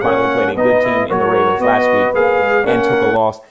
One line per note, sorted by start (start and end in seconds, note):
0.00 0.55 A#3
0.00 0.55 C#4
0.00 0.53 C#5
0.00 0.53 F#5
0.55 1.07 B3
0.55 0.83 D#4
0.55 1.07 B4
0.55 1.09 D#5
0.83 1.09 E4
1.07 1.59 F#3
1.07 2.14 F#4
1.07 1.60 A#4
1.07 1.60 C#5
1.59 2.11 B3
1.59 2.65 B4
1.59 2.13 D#5
2.14 2.39 A#3
2.14 2.63 G#4
2.14 2.66 F5
2.39 2.65 G#3
2.63 3.16 A#3
2.63 3.16 C#4
2.63 3.16 A#4
2.63 3.16 F#5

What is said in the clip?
finally played a good team in the Ravens last week and took a loss.